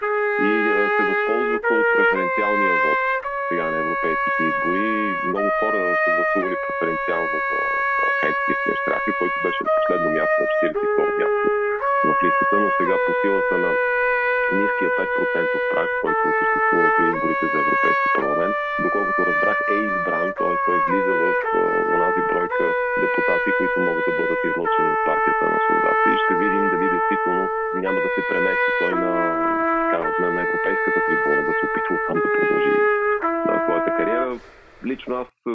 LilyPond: \new Staff \with { instrumentName = "trumpet" } { \time 4/4 \tempo 4 = 56 gis'4. ais'8 c''4 cis''4~ | cis''4 dis''4 cis''2~ | cis''4 dis''4 gis'4 cis''4 | b'2. a'4 |
cis''4 d''2 cis''8 b'8 | a'4 b'2 a'4~ | a'2 b'4 e'4 | a'2 gis'4 e'4 | }